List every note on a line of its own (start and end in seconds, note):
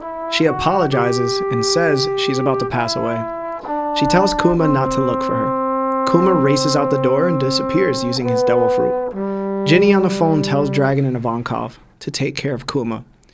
0.00 0.45 E4
0.47 0.91 F#4
0.91 2.71 G4
2.71 3.62 E4
3.67 4.57 D4
4.57 8.20 C4
8.20 9.11 B3
9.11 10.93 G3